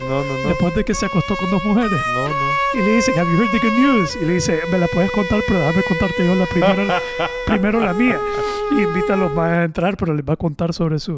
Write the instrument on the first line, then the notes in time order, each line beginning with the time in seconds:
viola
0.00 C5
0.92 C#5
1.82 D#5
2.29 C#5
2.74 C5
3.19 C#5
4.09 B4
7.73 G#4